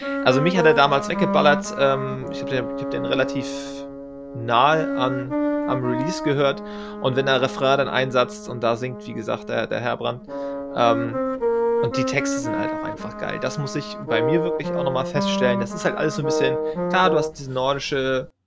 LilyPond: \new Staff \with { instrumentName = "bassoon" } { \time 4/4 \tempo 4 = 111 cis'8 c'8 ais8 gis8 g4 gis4 | cis1~ | cis8. cis'4 d'4 dis'4 gis16~ | gis1~ |
gis2. cis4 | cis'8 c'8 ais4 c'8 cis'8 dis'4 | gis2 dis4 f4 | g4 gis4 dis4 f8 dis8 | }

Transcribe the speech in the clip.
Also, mich hat er damals weggeballert. Ähm, ich habe den, ich hab den relativ nahe an, am Release gehört. Und wenn der Refrain dann einsetzt und da singt, wie gesagt, der, der Herbrand, ähm, und die Texte sind halt auch einfach geil. Das muss ich bei mir wirklich auch nochmal feststellen. Das ist halt alles so ein bisschen, klar, du hast diese nordische